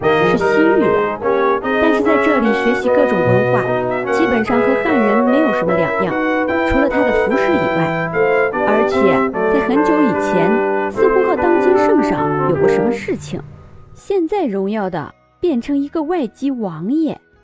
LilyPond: <<
  \new Staff \with { instrumentName = "trumpet" } { \time 4/4 \tempo 4 = 148 dis''4 ais'4 c''4 cis''4 | dis''4 e''4 fis''4 dis''4~ | dis''4. e''8 fis''4 e''4~ | e''4 dis''4 e''4 fis''4 |
g''4 fis''4 g''2 | f''4 d''4 e''4 d''4 | c''4 b'2 c''4 | b'4 a'8 g'8 a'4 g'4 | }
  \new Staff \with { instrumentName = "horn" } { \time 4/4 g'8 gis'8 ais'4. gis'8 g'4 | gis'2 fis'2~ | fis'2. b'4 | cis''4. b'4 ais'8 b'4~ |
b'1 | c''4 g'2 a'4~ | a'4 g'2 e'8 fis'8 | g'4. fis'16 e'16 fis'4 d'4 | }
  \new Staff \with { instrumentName = "trombone" } { \time 4/4 ais4 dis'2 cis'4 | dis'4 cis'2 b4~ | b4 dis'4 cis'4 gis'4 | fis'2 e'4 fis'4 |
e'4 dis'4 e'2~ | e'4 d'4 c'4 a4 | d'2. c'4 | d'2~ d'8 c'8 ais4 | }
  \new Staff \with { instrumentName = "tuba" } { \time 4/4 dis8 f8 g4 gis4 ais4 | c'4 cis'4 ais4 b4 | b,4 b4 ais4 gis4 | ais4 b4 cis'4 dis'4 |
e'4 b8 a8 g8 fis8 e4 | a4 b4 c'4 fis4~ | fis4 g2 a4 | b8 c'8 d'4 d4 g4 | }
>>